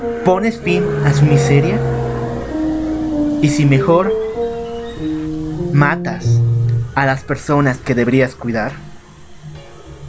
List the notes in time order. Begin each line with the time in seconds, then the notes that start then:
0.00 A#3
0.62 G#3
1.25 A#3
2.50 D#4
3.10 D4
3.73 G3
4.02 A3
4.34 A#3
4.96 D#3
5.56 F3
6.23 A#2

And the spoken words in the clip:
pones fin a su miseria? ¿Y si mejor matas a las personas que deberías cuidar?